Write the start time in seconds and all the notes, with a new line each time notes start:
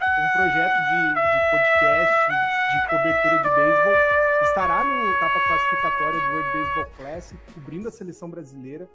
0.00 F#5
1.15 E5
2.29 F#5
2.88 E5
3.44 D5
4.59 C#5